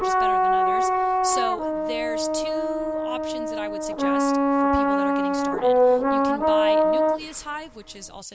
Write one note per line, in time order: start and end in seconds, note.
0.00 1.57 F#4
1.57 3.97 D#4
3.97 5.57 C#4
5.60 6.00 B3
6.00 6.39 C#4
6.39 7.19 D#4